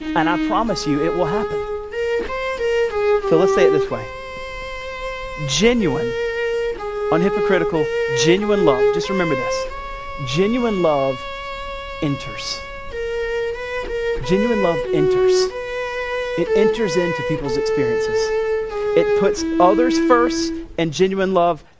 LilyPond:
\new Staff \with { instrumentName = "viola" } { \time 4/4 \tempo 4 = 93 dis'4 gis'2 ais'8 c''8 | ais'8 gis'8 g'4 c''2~ | c''4 ais'4. gis'4. | ais'4 gis'4 c''4 cis''4~ |
cis''1 | ais'4 b'8 ais'8 b'4 fis'4 | b'4. a'8 b'4 a'4~ | a'4 gis'4 e'2 | }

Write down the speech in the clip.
And I promise you it will happen. So let's say it this way. Genuine, unhypocritical, genuine love. Just remember this. Genuine love enters. Genuine love enters. It enters into people's experiences. It puts others first, and genuine love